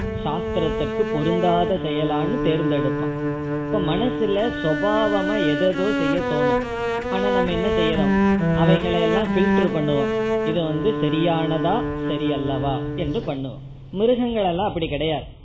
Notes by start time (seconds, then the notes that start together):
0.00 A3
1.74 D3
4.39 D4
5.73 C#4
6.17 B3
6.61 A#3
7.02 B3
7.49 A3
7.95 G3
8.39 E3
8.81 A3
9.26 G3
9.68 A3
10.56 D3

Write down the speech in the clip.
சாஸ்திரத்திற்கு பொருந்தாத செயலான்னு தேர்ந்தெடுப்பான். இப்ப மனசுல சுவாவமா எதோ செய்ய தோணும். ஆனா நம்ம என்ன செய்யறோம்? அவைகளை எல்லாம் பில்டர் பண்ணுவோம். இது வந்து சரியானதா சரியல்லவா என்று பண்ணுவோம். மிருகங்கள் எல்லாம் அப்படி கிடையாது.